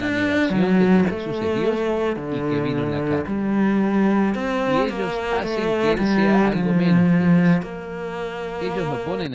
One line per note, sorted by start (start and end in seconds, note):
0.00 0.50 D4
0.50 1.04 F#3
1.10 2.16 A3
2.16 3.25 D3
3.26 4.34 G3
4.34 4.89 C4
4.89 5.42 A#3
5.42 5.97 A3
5.98 6.52 G3
6.53 7.62 F3
7.62 9.25 A#3